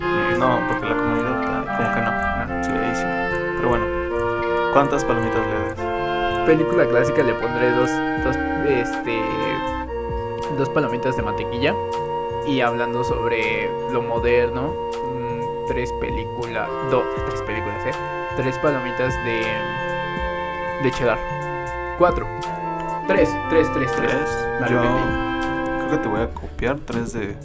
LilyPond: <<
  \new Staff \with { instrumentName = "flute" } { \time 4/4 \tempo 4 = 73 c''4 d''4 e''4 f''4 | c''4 d''4 c''4 f''4 | d''4 g''2 a''4 | ais''1~ |
ais''1~ | ais''4~ ais''16 a''2~ a''8.~ | a''2~ a''8. c'''16 a''4~ | a''4 g''2. | }
  \new Staff \with { instrumentName = "oboe" } { \time 4/4 gis'8 g'8 f'4 g'4 a'4~ | a'4 ais'4 g'4 c''4 | ais'2. c''4 | cis''1~ |
cis''1~ | cis''16 c''2.~ c''8.~ | c''1 | d''2 c''2 | }
  \new Staff \with { instrumentName = "clarinet" } { \time 4/4 f'8 dis'8 d'8 c'8 ais4 c'4 | f'2 e'4 f'4~ | f'4 dis'2. | f'1~ |
f'1~ | f'16 g'4 f'2~ f'8.~ | f'1~ | f'2 e'2 | }
  \new Staff \with { instrumentName = "bassoon" } { \time 4/4 f4 ais8 a8 g4 f4~ | f4 ais2 a4 | ais4 dis'4 cis'4 c'4 | ais1~ |
ais1~ | ais16 e'4 f'2 f8.~ | f2 f'4. e'8 | d'8 c'8 ais4 c'2 | }
>>